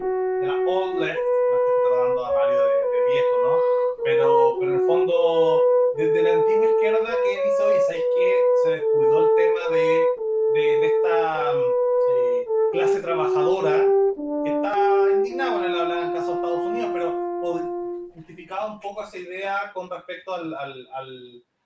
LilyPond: \new Staff \with { instrumentName = "horn" } { \time 4/4 \tempo 4 = 106 fis'2 b'2 | cis''4 b'2 ais'4 | fis'4 b'4. a'4.~ | a'8 b'8 cis''4 b'4. a'8~ |
a'4 b'4 a'2 | b'2 a'8 g'8 fis'4 | g'4 d'4 g'4 f'4~ | f'1 | }